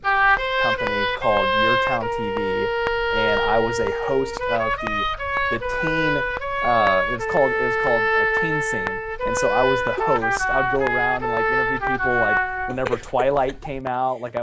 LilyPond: \new Staff \with { instrumentName = "oboe" } { \time 4/4 \tempo 4 = 150 g'4 c''4 b'4 c''4~ | c''4 ais'2.~ | ais'2. b'8 cis''8 | dis''4 cis''4 b'2 |
cis''2 a'2~ | a'2. b'4~ | b'4 a'8 g'8 fis'4 gis'4 | a'4. g'8 fis'2 | }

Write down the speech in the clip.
company called Your Town TV, and I was a host of the the teen uh it was called it was called a teen scene. And so i was the host. I would go around and like interview people like whenever twilight came out like i